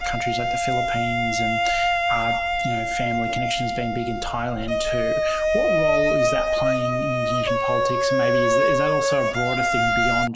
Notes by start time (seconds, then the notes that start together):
0.00 F5
4.67 D#5
7.46 C#5
9.34 F5